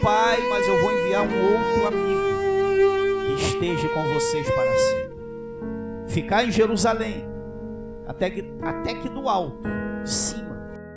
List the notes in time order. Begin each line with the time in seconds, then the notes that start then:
0.00 B4
1.29 A#4
1.91 G4
3.66 A#4
4.45 C5
5.07 A#4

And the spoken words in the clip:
Pai, mas eu vou enviar um outro amigo que esteja com vocês para sempre. Ficar em Jerusalém, até que, até que do alto, de cima,